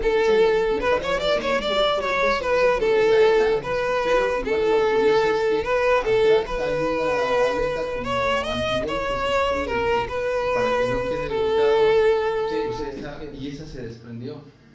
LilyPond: \new Staff \with { instrumentName = "violin" } { \time 4/4 \tempo 4 = 149 a'2 b'8 cis''8 d''8 cis''8 | d''4 cis''4 b'4 a'4~ | a'4 b'2 a'4~ | a'2 b'4 a'4 |
b'1 | cis''4 dis''4 cis''2 | ais'4 b'2. | a'1 | }